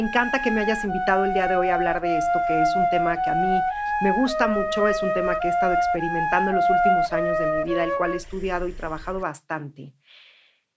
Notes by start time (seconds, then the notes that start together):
0.00 G#5
0.86 F#5
2.00 F5
3.13 F#5
3.70 G#5
4.26 D#5
5.39 F5
5.96 G#5
6.51 F5
7.09 D#5
7.66 C#5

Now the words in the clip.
encanta que me hayas invitado el día de hoy a hablar de esto, que es un tema que a mí me gusta mucho, es un tema que he estado experimentando en los últimos años de mi vida, el cual he estudiado y trabajado bastante.